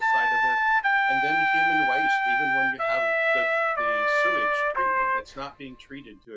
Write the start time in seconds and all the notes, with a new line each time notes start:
0.00 A5
0.83 G5
2.78 E5
3.76 D5
4.75 C5